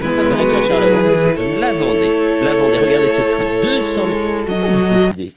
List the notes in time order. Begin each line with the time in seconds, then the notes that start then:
0.00 G#3 B3 E4 B4
0.36 F#4
0.68 F#3 E4 G#4
1.03 E3
1.35 A3 A4 C#5
3.78 G#3
4.43 F#3 F#4 D#5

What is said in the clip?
Vous préférez Vendée, quoi, Charlotte? La Vendée, c'est très bien. la Vendée. La Vendée. Regardez ce tweet. 200 000. Pourquoi vous décidez?